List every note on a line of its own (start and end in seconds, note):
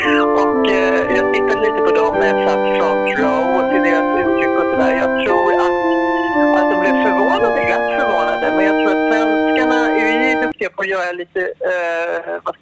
0.00 0.52 D4
0.00 0.54 F4
0.00 1.05 A4
0.00 2.11 D5
0.52 1.04 C4
0.52 1.03 E4
1.03 1.57 B3
1.03 3.14 D4
1.03 1.58 G4
1.57 2.09 A3
1.57 2.12 A4
2.12 3.16 G3
2.12 3.17 B4
2.12 5.27 G5
3.16 3.68 C4
3.16 3.70 E4
3.16 6.31 C5
3.68 4.20 D4
3.68 4.23 F4
4.21 4.74 E4
4.21 4.76 G4
4.74 5.27 C4
4.74 5.26 E4
5.26 8.42 F4
5.26 5.80 F4
5.26 7.38 A5
5.80 6.32 E4
6.31 6.85 D4
6.31 8.41 D5
6.85 7.37 C4
7.38 8.43 A#3
7.38 7.90 G#5
7.90 10.52 G5
8.42 10.52 D#4
8.42 10.52 A#4